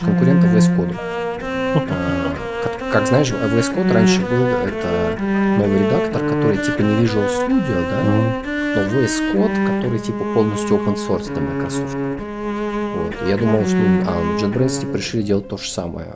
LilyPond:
\new Staff \with { instrumentName = "cello" } { \time 4/4 \tempo 4 = 128 f2 ais4 c'4 | cis'4 ais4 c'4 cis'4 | fis4 b4 a4 g4 | a4 d4 d'8 c'8 b4 |
c'2 d'4 dis'4 | g4 gis2. | cis2 gis2 | ais8 gis8 fis4 gis4 cis4 | }